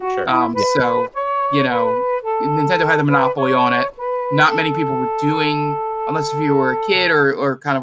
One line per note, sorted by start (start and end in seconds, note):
0.00 0.27 F#4
0.27 0.53 E4
0.53 1.09 B4
1.13 1.69 C#5
1.69 2.22 B4
2.22 3.06 A4
3.07 3.35 B4
3.35 3.91 C#5
3.97 4.46 B4
4.46 7.27 A4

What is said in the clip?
Sure. Um, Yeah. so you know, Nintendo had the monopoly on it. Not many people were doing, unless if you were a kid or or kind of